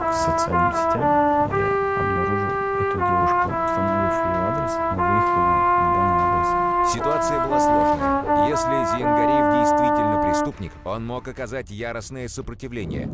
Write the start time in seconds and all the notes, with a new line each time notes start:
0.00 E4
0.52 F4
0.73 E4
0.99 D4
1.51 G4
2.98 F4
3.49 E4
4.98 F4
7.00 E4
7.49 D4
7.98 C#4
8.26 D4
8.50 E4
9.00 D4